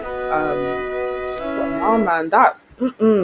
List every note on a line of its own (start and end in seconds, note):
0.00 1.38 B3
0.00 1.40 F#4
0.00 1.75 B4
0.00 1.39 D#5
1.39 2.07 C#4
1.39 2.09 E4
1.39 2.08 E5
1.75 2.09 A#4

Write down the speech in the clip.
Um, but nah, man, that mm-mm.